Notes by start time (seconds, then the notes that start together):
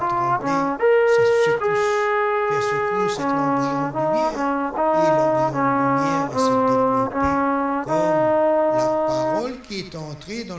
0.00 F4
0.41 C#4
0.79 A#4
1.60 G#4
3.17 C#4
3.93 D#4
4.33 C#4
4.76 D#4
5.52 C#4
6.31 C4
7.11 C#4
7.87 D#4